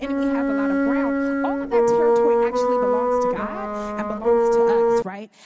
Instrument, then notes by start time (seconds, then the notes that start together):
bassoon
0.00 C#4
1.70 A#3
2.50 B3
3.37 G#3
4.23 A#3